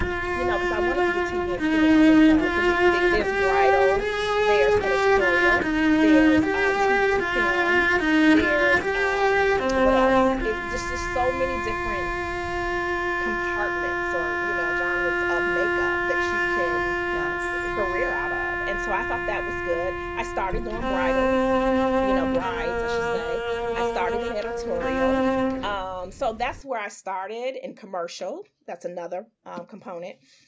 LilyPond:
\new Staff \with { instrumentName = "cello" } { \time 4/4 \tempo 4 = 75 f'2 dis'4 f'4 | g'4 gis'4 g'8 f'8 dis'4 | g'4 f'4 dis'8 f'8 g'4 | c'4 f'2.~ |
f'1~ | f'1~ | f'2 c'2 | ais2. c'4 | }